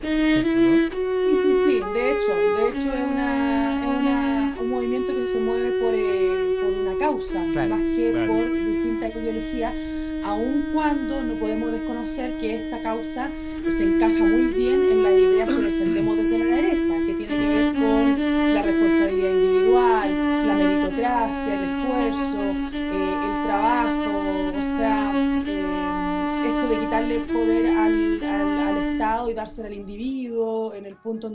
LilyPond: \new Staff \with { instrumentName = "viola" } { \time 4/4 \tempo 4 = 66 dis'8 e'8 fis'4 gis'4 cis'4~ | cis'4 fis'2. | e'2 dis'2~ | dis'2. e'4 |
fis'4 e'2 d'8 cis'8 | d'8 e'8 fis'4 d'4 cis'4~ | cis'4 d'2 cis'4 | d'2 e'4 d'4 | }